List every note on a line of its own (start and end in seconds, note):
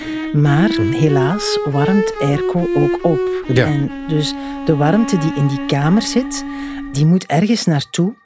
0.00 0.40 D#4
0.45 1.08 E4
1.08 1.29 F#4
1.29 1.71 G#4
1.72 2.14 A4
2.14 2.33 G#4
2.33 2.54 F#4
2.59 2.99 F4
2.99 3.42 F#4
3.44 3.86 D#4
3.86 7.06 C#4